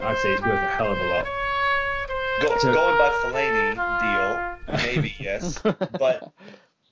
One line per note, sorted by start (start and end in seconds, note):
0.00 0.41 C5
0.41 0.82 G4
0.82 1.24 C5
1.24 2.08 C#5
2.08 2.49 C5
2.49 3.33 A#4
3.33 3.75 A4
3.76 4.59 F4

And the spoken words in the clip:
I'd say he's worth a hell of a lot. Go, so, going by Fellaini deal, maybe yes, but